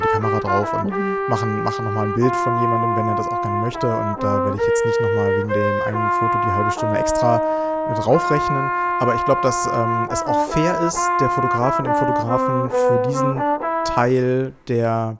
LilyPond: \new Staff \with { instrumentName = "trombone" } { \time 4/4 \tempo 4 = 137 a'8 g'8 f'8 e'8 g'2~ | g'4 f'2.~ | f'8 e'4 c'4 ais'4.~ | ais'8 c''4 f'2 dis'8~ |
dis'2~ dis'8 f'4.~ | f'2. e'8 d'8 | e'4 f'4. e'8 d'4 | c'4 b4 c'8 d'8 e'4 | }